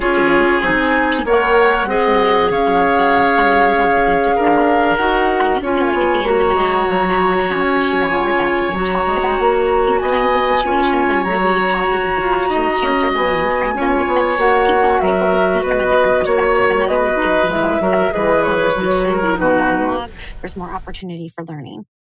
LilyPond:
<<
  \new Staff \with { instrumentName = "flute" } { \time 4/4 \tempo 4 = 96 cis''4 gis''4 fis''2 | f''1 | fis''4 gis''4 ais''2 | gis''2 ais''2 |
gis''2 ais''2~ | ais''4 gis''2 fis''4 | e''4 dis''4 cis''4 dis''4 | e''4 dis''8 cis''4. b'4 | }
  \new Staff \with { instrumentName = "oboe" } { \time 4/4 gis'2 cis''4 dis''4 | cis''2. ais'4~ | ais'4 cis''2.~ | cis''1 |
dis''4 cis''2. | dis''2 cis''2 | ais'4 b'4 cis''4 b'4~ | b'8 ais'8 b'4. ais'8 fis'4 | }
  \new Staff \with { instrumentName = "clarinet" } { \time 4/4 f'4 dis'4 ais'4 gis'4~ | gis'1 | fis'4 f'4 fis'2~ | fis'4 f'4 fis'2~ |
fis'4 f'4 fis'2~ | fis'2 f'4 fis'4~ | fis'1 | e'8 fis'8 gis'4 fis'8. e'16 dis'4 | }
  \new Staff \with { instrumentName = "bassoon" } { \time 4/4 cis'4 c'4 ais4 c'4 | cis'2. d'4 | dis'4 cis'8 b8 ais8 gis8 fis4 | cis'4 cis4 fis8 gis8 ais4 |
b4 cis'4 fis4 fis'8 f'8 | dis'8 cis'8 b4 cis'8 b8 ais4 | fis4 b4 ais4 b8 dis'8 | gis8 fis8 e4 fis4 b,4 | }
>>